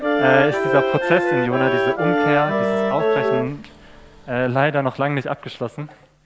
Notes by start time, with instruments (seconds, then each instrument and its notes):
0.00 bassoon D4, horn A4, clarinet D5 F5
0.48 bassoon E4, horn G4, clarinet G5
0.64 clarinet C5
0.98 horn F4, bassoon F4, clarinet A5
1.23 clarinet B4
1.50 bassoon E4, horn G4, clarinet C#5 G5
1.95 bassoon D4, horn A4, clarinet D5 F5
2.46 bassoon G3, horn A#4, clarinet E5
2.96 bassoon A3, horn A4, clarinet C#5
3.20 horn G4